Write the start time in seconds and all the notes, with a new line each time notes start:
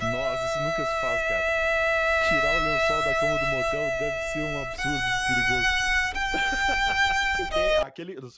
0.00 E5
4.77 F#5
6.14 G5
7.51 D#5